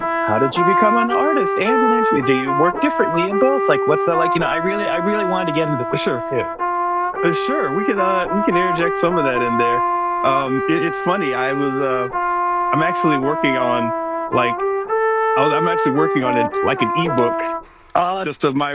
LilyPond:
\new Staff \with { instrumentName = "trombone" } { \time 4/4 \tempo 4 = 109 e'4 f'4 g'4 a'4 | g'8 f'8 e'4 g'4. f'8 | e'1 | f'4 g'4. f'8 e'8 f'8 |
g'8 e'8 f'2 g'4~ | g'2 f'2 | e'2 f'8 g'8 a'4~ | a'4 g'8 d'8 g'8 f'8 e'4 | }